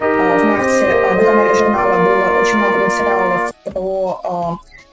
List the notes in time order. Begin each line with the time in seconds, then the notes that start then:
0.00 D#4 G4 A#4 D#5
0.27 D4
0.57 C4 C5
0.90 A#3
1.15 A3 F4
1.74 A#3 A#4 D5